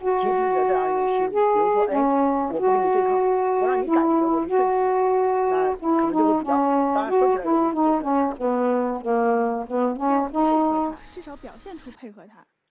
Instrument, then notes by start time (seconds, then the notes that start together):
saxophone
0.00 F#4
1.30 G#4
1.88 C#4
2.57 F#4
3.84 E4
4.46 F#4
5.79 E4
6.11 D#4
6.42 C#4
7.06 F#4
7.41 E4
7.73 D#4
8.01 C#4
8.37 B3
9.01 A#3
9.67 B3
9.96 C#4
10.30 D#4